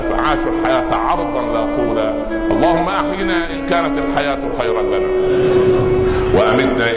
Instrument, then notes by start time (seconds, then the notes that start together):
viola
0.00 E4
1.12 D4
2.29 E4
2.87 D4
3.19 E4
3.48 C#4
4.61 F#4